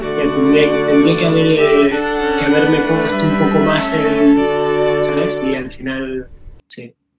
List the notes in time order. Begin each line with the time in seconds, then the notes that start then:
0.00 D3 A3 F#4 D5
1.55 G4 E5
1.90 D4 A4 F#5
2.19 C#4
2.49 B3 B4
2.83 A3
3.11 G3 E5
3.74 A3 C#4 A4
4.35 D3 F#4 D5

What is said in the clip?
ya, tendría, tendría que, haber, que haberme puesto un poco más en, ¿sabes? Y al final, sí,